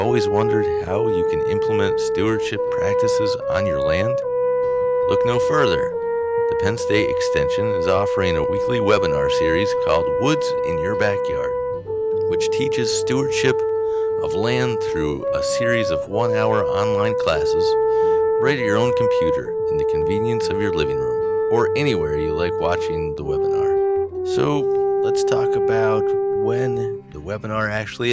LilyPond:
\new Staff \with { instrumentName = "horn" } { \time 4/4 \tempo 4 = 71 gis'4 a'2 b'4 | cis''4 b'2 ais'4 | b'1~ | b'2 a'2~ |
a'2 cis''4 b'4~ | b'8 a'4. b'4 a'4~ | a'2.~ a'8 g'8~ | g'8 fis'8 g'2. | }